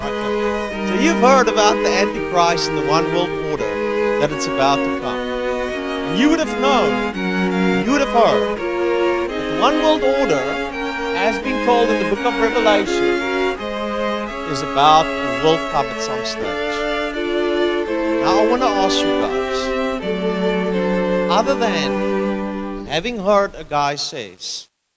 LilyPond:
<<
  \new Staff \with { instrumentName = "violin" } { \time 4/4 \tempo 4 = 84 dis''2 b'4 ais'4~ | ais'4 b'4 cis''4 dis''4~ | dis''4 f''4 fis''8 f''8 dis''4 | cis''4 dis''4 f''4 g''4 |
gis''4 fis''4 f''4 dis''4 | e''2. f''4 | d''4 c''4 d''4 e''4 | d''4 c''4 b'2 | }
  \new Staff \with { instrumentName = "violin" } { \time 4/4 b'4 ais'4 gis'4 g'4~ | g'4 gis'4 fis'2~ | fis'4 gis'4 ais'4 b'4 | ais'4 gis'2 ais'4 |
c''4 ais'4 gis'8 ais'8 c''4 | cis''2. d''4 | a'2 g'2 | a'2 g'2 | }
  \new Staff \with { instrumentName = "viola" } { \time 4/4 gis'4 dis'2.~ | dis'2 cis'4 b4 | cis'4 b4 cis'4 gis'4 | f'4 dis'4 cis'2 |
dis'4 cis'8 dis'8 f'8 fis'8 gis'4~ | gis'2 a'2 | f'4 e'4 d'4 c'4 | a4 d'2. | }
  \new Staff \with { instrumentName = "cello" } { \time 4/4 gis4 g4 gis4 dis4~ | dis4 gis4 ais4 b4 | ais4 gis4 fis4 gis4 | ais4 c'4 cis'4 ais4 |
gis4 ais8 c'8 cis'4 gis4 | cis'2 a4 d'4~ | d'4 a4 b4 c'4 | fis2 g2 | }
>>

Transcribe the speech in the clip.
All right, so, so you've heard about the Antichrist and the one world order that it's about to come. And you would have known, and you would have heard, that the one world order, as been told in the book of Revelation, is about or will come at some stage. Now, I want to ask you guys, other than having heard a guy says,